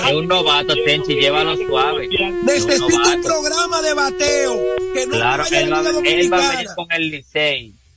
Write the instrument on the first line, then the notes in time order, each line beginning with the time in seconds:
viola
0.00 F#4
2.16 F4
3.26 F#4
5.47 F4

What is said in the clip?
Es un novato, Tenchi, llévalo suave. Necesito un programa de bateo que no Claro, vaya él va, él va a venir con el Licey.